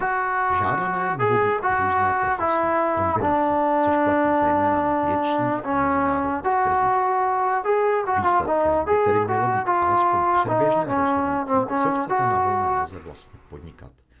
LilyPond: \new Staff \with { instrumentName = "trombone" } { \time 4/4 \tempo 4 = 149 fis'2. gis'4 | fis'2 e'2 | d'1~ | d'2 cis'2 |
fis'2. gis'4 | fis'8 f'8 dis'4 gis'4 fis'4 | f'2 dis'4 cis'4~ | cis'8 c'8 cis'4 fis'2 | }